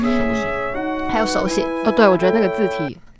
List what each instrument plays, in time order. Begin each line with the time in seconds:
0.00 tuba C#4, trombone G#4, horn C#5, trumpet E5
0.73 tuba D#4, trombone F#4, trumpet F#5
1.10 horn B4
1.45 tuba E4, trombone E4, trumpet G#5
2.19 tuba A3, horn C#5, trumpet G5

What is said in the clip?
手写，还有手写字。哦，对，我觉得那个字体